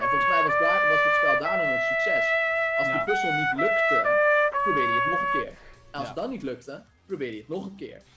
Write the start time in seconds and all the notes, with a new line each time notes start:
0.00 C#5
0.48 D5
1.44 E5
3.07 F#5
3.57 E5
4.04 D5
4.53 C#5